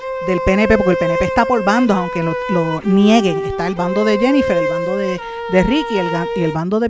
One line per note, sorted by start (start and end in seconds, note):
0.00 1.87 C5
1.87 2.80 B4
2.83 3.76 G4
3.76 5.17 C5
5.17 6.56 A#4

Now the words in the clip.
del PNP, porque el PNP está por bandos, aunque lo, nieguen. Está el bando de Jennifer, el bando de, Ricky y el, y el bando de